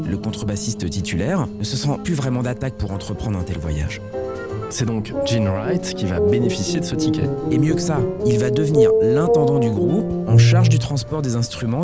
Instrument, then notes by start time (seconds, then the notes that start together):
tuba
0.00 G#3
5.13 C#4
5.63 F#3
6.14 G#3
6.41 F#3
6.66 F3
6.92 D#3
7.20 C#3
7.42 D#3
7.69 F3
7.95 F#3
8.18 G#3
8.73 A3
9.25 A#3
9.75 F3
10.28 A#2